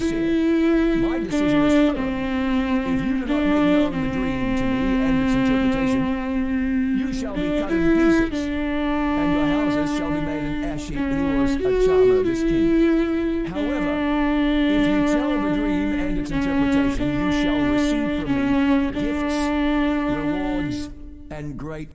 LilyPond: \new Staff \with { instrumentName = "viola" } { \time 4/4 \tempo 4 = 92 e'2 d'4 c'4~ | c'4 d'4 c'2~ | c'2.~ c'16 d'8 e'16~ | e'8. d'2.~ d'16~ |
d'8. cis'4 fis'4 e'4~ e'16~ | e'8. d'2.~ d'16~ | d'4 cis'4 d'2 | cis'4 d'2. | }